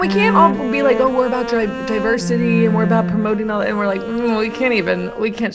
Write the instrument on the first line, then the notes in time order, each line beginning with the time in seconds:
cello
0.01 G3
0.54 A3
1.07 A#3
1.64 C4
2.19 F3
3.28 A#3